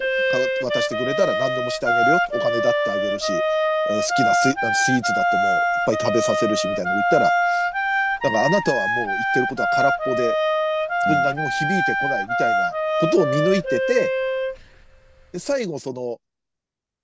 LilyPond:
\new Staff \with { instrumentName = "clarinet" } { \time 4/4 \tempo 4 = 132 c''4. d''8 dis''2 | f''4 d''2 dis''4~ | dis''4 f''4 g''4 f''4~ | f''4 dis''2 f''4~ |
f''4 g''4 ais''4 gis''4 | g''4 f''4 dis''2 | f''4 g''2 f''4 | dis''4 d''4 c''2 | }